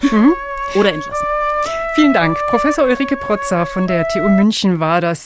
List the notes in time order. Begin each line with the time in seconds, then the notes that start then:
0.01 C#5
1.11 D5
1.65 E5
2.20 D5
2.76 C#5
3.87 E5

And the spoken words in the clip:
Mhm. Oder entlassen. Vielen Dank. Professor Ulrike Protzer von der TU München war das.